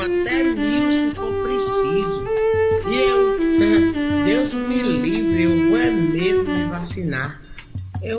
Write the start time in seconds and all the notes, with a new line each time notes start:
0.00 F4
0.30 E4
0.56 D4
1.16 G4
2.25 A4
2.83 G4
3.37 E4
3.93 D4
4.51 B3
5.07 E4
6.18 F#4
6.45 D4